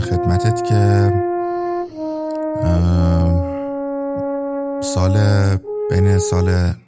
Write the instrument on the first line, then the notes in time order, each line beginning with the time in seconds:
horn
0.00 F4
1.88 D#4
2.83 C#4
5.63 G#4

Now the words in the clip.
خدمتت که سال بین سال